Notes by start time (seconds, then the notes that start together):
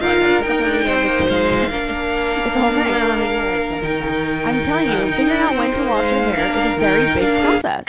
0.00 D#4 F4 A#4 F5
0.21 D4
0.41 D#4 G5
0.62 D4
0.84 C4 C5
1.05 A#3
1.28 G#3 F5
1.69 A#3 D4 A#4
3.81 D#3 D#4 G5
5.09 D#4
5.28 D4
5.50 C4 C5
5.73 A#3
5.92 G#3 F5
6.35 A#3 D4 A#4
6.76 D#3 D#4 G5
7.19 A#3 D4 F5
7.40 G#4